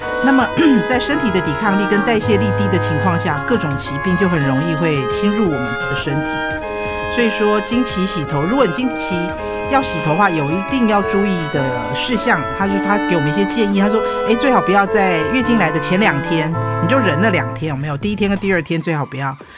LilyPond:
<<
  \new Staff \with { instrumentName = "oboe" } { \time 4/4 \tempo 4 = 109 b'2 ais'2 | gis'2. cis''4 | dis''2 f''4 g''4 | gis''2 dis''4 f''4 |
g''4 gis''2. | fis''2 e''4 fis''4~ | fis''4 e''4 d''4 c''4 | b'2 a'2 | }
  \new Staff \with { instrumentName = "oboe" } { \time 4/4 fis'4 gis'2 g'4 | dis'2 f'4 gis'4~ | gis'4 c''4 cis''8 c''8 ais'4 | c''2. cis''8 c''8 |
ais'4 c''2 cis''4~ | cis''4 b'4~ b'16 a'4.~ a'16~ | a'4 b'2 a'4~ | a'4 gis'4 e'2 | }
  \new Staff \with { instrumentName = "trombone" } { \time 4/4 dis'2 e'4 dis'8 cis'8 | b2 cis'4 f'4 | dis'4 gis'2 dis'4~ | dis'2 gis'2 |
dis'2. e'4~ | e'4 d'4 e'4 d'4~ | d'4 b2 e'4 | f'4 e'8 d'8 c'2 | }
  \new Staff \with { instrumentName = "tuba" } { \time 4/4 b4 gis4 cis4 dis4 | gis,2 cis4 cis'4 | c'4 gis4 cis'4 dis'4 | gis2. cis'4 |
dis'4 gis2 cis'4 | a4 b4 cis'4 d'4~ | d'4 gis2 a4 | d4 e4 a,2 | }
>>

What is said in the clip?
那么在身体的抵抗力跟代谢力低的情况下，各种疾病就很容易会侵入我们的身体。所以说经期洗头，如果你经期要洗头发，有一定要注意的事项，他就他给我们一些建议。他说，哎，最好不要在月经来的前两天，你就忍那两天，有没有？第一天跟第二天最好不要。